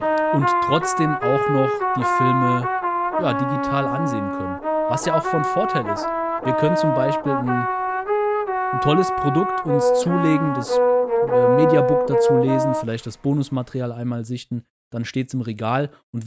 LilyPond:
\new Staff \with { instrumentName = "trombone" } { \time 4/4 \tempo 4 = 149 dis'4 f'4 fis'4 gis'4~ | gis'8 fis'8 f'4. fis'8 f'8. dis'16 | cis'2.~ cis'8 dis'8~ | dis'8 e'8 fis'4. e'16 dis'16 e'4 |
dis'2 cis'8 fis'4. | gis'4 fis'2. | b4 cis'4. b4 ais8 | b2 ais4 dis'4 | }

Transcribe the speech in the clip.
und trotzdem auch noch die Filme ja, digital ansehen können. Was ja auch von Vorteil ist. Wir können zum Beispiel ein, ein tolles Produkt uns zulegen, das äh, Mediabook dazu lesen, vielleicht das Bonusmaterial einmal sichten, dann steht es im Regal und